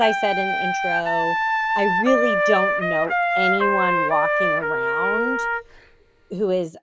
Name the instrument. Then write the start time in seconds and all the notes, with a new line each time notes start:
trumpet
0.00 G5
1.04 A5
2.05 D5
2.80 D#5
3.09 F5
3.59 C5
4.10 D5
4.61 A#4